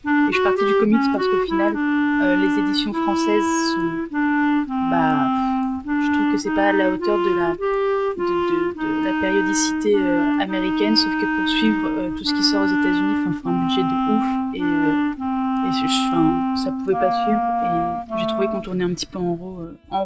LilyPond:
\new Staff \with { instrumentName = "clarinet" } { \time 4/4 \tempo 4 = 103 d'8 fis'8 g'8 cis'8 fis'8 e'8 d'4~ | d'4 e'2 d'4 | c'2 d'4 dis'4 | f'4 g'4 f'4 dis'4~ |
dis'4 d'4 dis'2~ | dis'4 d'2 c'4~ | c'4 d'4 c'2~ | c'4 ais2 a4 | }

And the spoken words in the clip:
je suis partie du comics parce qu'au final euh, les éditions françaises sont bah je trouve que c'est pas à la hauteur de la de, de, la périodicité euh, américaine sauf que pour suivre euh, tout ce qui sort aux États-Unis il faut un budget de ouf et et ça pouvait pas suivre et j'ai trouvé qu'on tournait un petit peu en en